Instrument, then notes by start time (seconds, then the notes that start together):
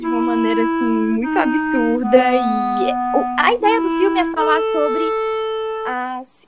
clarinet
0.00 E4
1.19 D#4
1.98 B3
3.60 E4
4.35 A4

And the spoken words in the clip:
de uma maneira assim muito absurda e a ideia do filme é falar sobre as